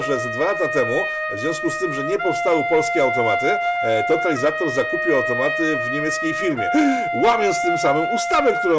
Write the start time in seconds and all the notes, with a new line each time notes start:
0.00 D#5
2.18 F5
4.35 D#5
6.56 F5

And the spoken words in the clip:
że z dwa lata temu, w związku z tym, że nie powstały polskie automaty, to totalizator zakupił automaty w niemieckiej firmie, łamiąc tym samym ustawę, którą